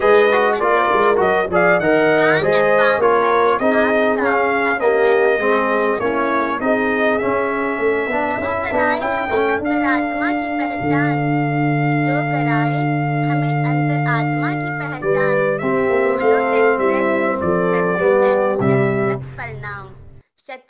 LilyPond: <<
  \new Staff \with { instrumentName = "trumpet" } { \time 4/4 \tempo 4 = 100 dis''4 d''4 dis''8 f''8 fis''4 | dis''4 cis''4 dis''4 f''4 | dis''2 cis''4 dis''4 | e''2. g''4 |
f''1~ | f''1~ | f''4 d''4 e''4 f''4 | e''4 d''2 e''4 | }
  \new Staff \with { instrumentName = "horn" } { \time 4/4 b'4 ais'4. d''8 dis''4 | c''4 ais'4 gis'2 | g'4 gis'4 e'4 gis'4~ | gis'4 a'2.~ |
a'1~ | a'1~ | a'4 b'4 g'4 a'4 | e'4 a'4 g'2 | }
  \new Staff \with { instrumentName = "trombone" } { \time 4/4 gis'8 fis'8 f'4 fis'8 gis'8 ais'4 | gis'4 f'4 dis'4 cis'4 | ais4 c'4 cis'4 dis'4 | cis'4. d'8 e'8 d'8 e'8 cis'8 |
d'1~ | d'1~ | d'2 c'2~ | c'2 b4 g4 | }
  \new Staff \with { instrumentName = "tuba" } { \time 4/4 gis4 ais8 gis8 fis8 f8 dis4 | gis4 ais4 c'4 cis'4~ | cis'4 gis4 ais4 c'4 | cis'4 a8 b8 cis'8 b8 cis'8 a8 |
d'2 d2~ | d1~ | d4 g4 c'8 ais8 a4 | g4 f4 g4 c4 | }
>>